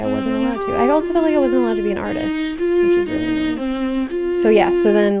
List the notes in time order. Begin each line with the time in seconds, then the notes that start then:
0.03 C4
0.54 G4
1.00 F4
2.05 D#4
2.58 F4
3.06 D#4
3.56 C4
4.09 F4